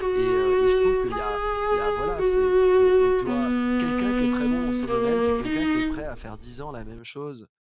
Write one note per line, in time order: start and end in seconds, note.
0.00 1.08 F#4
1.11 2.18 G#4
2.18 3.26 F#4
3.26 4.88 B3
4.88 5.42 A#3
5.44 5.98 D#4